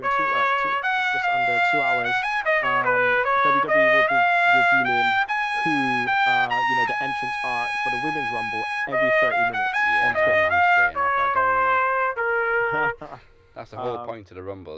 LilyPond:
\new Staff \with { instrumentName = "trumpet" } { \time 4/4 \tempo 4 = 148 cis''2 fis''4 f''4~ | f''4 fis''8 gis''8 dis''8 cis''8 b'4 | cis''4 dis''4 f''2 | g''4 gis''2 g''4 |
ais''4 gis''2.~ | gis''2 dis''4 f''8 fis''8 | gis''4 dis''4 f''4 cis''4 | c''2 ais'2 | }